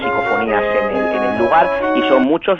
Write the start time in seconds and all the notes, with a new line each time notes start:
0.00 C#4 F4 G#4 F5
0.24 F#4 A#4
0.44 G#3 G#4 C5 D#5
0.91 C4 D#5 G#5
1.12 F#4
1.35 C#4 E4 C#5
1.79 D#4 F#4 F#5